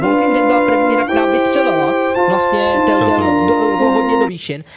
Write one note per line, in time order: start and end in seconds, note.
0.00 1.07 D4
0.00 1.07 F4
0.00 1.07 B4
0.00 1.07 F5
1.07 2.14 E4
1.07 2.15 G4
1.07 3.23 C5
1.07 2.14 G5
2.14 4.29 F4
2.14 2.69 F4
2.14 3.21 A5
2.73 3.23 D#4
3.21 3.77 D4
3.21 3.77 A#4
3.21 4.28 A#5
3.77 4.29 C4
3.77 4.00 C5
4.00 4.27 A#4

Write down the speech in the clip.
Walking Dead byla první hra, která vystřelila vlastně Telltale no. do, jako hodně do výšin.